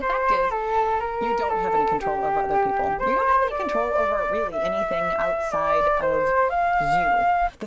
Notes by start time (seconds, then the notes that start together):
0.01 C5
0.50 A4
1.00 A#4
1.49 A4
2.00 G4
2.99 C5
3.50 D5
4.51 E5
5.51 D5
6.01 C5
6.49 F5